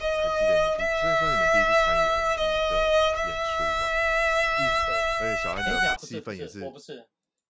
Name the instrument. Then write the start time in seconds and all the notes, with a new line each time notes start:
violin
0.00 D#5
0.78 E5
2.37 D#5
3.16 E5
5.57 F#5